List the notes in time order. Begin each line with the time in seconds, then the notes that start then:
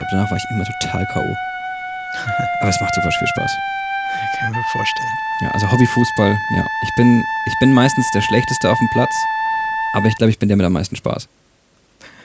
0.00 F#5
2.26 F5
3.37 G5
4.52 A5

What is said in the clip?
Aber danach war ich immer total K.O. Aber es macht super viel Spaß. Kann ich mir vorstellen. Ja, also Hobbyfußball, ja. Ich bin, ich bin meistens der Schlechteste auf dem Platz, aber ich glaube, ich bin der mit am meisten Spaß.